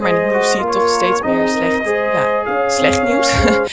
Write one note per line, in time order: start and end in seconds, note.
0.00 0.60 G#3
0.00 0.31 G#4
0.00 0.61 C5
0.00 0.63 D#5
0.33 0.58 F#4
0.58 1.21 A#3
0.58 1.20 F4
0.58 1.24 A#4
0.67 1.22 C#5
1.22 1.84 C4
1.22 1.84 D#4
1.22 1.53 G#4
1.22 2.45 D#5
1.53 1.83 A#4
1.84 2.45 G#3
1.84 3.06 G#4
1.84 2.46 C5
2.45 2.77 C#4
2.45 3.40 C#5
2.45 3.67 F5
2.77 3.06 C4
3.06 3.36 A#3
3.06 3.67 C#4
3.37 3.67 G#3
3.37 3.67 C5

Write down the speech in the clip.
Maar in het nieuws zie je toch steeds meer slecht, ja, slecht nieuws.